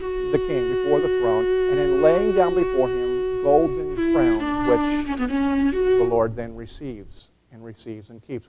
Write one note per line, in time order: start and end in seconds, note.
0.00 3.97 F#4
3.97 4.40 E4
4.40 5.06 D4
5.06 5.17 C#4
5.17 5.28 B3
5.28 5.72 C#4
5.72 6.16 F#4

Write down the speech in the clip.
the king, before the throne, and in laying down before him golden crowns, which the Lord then receives and receives and keeps.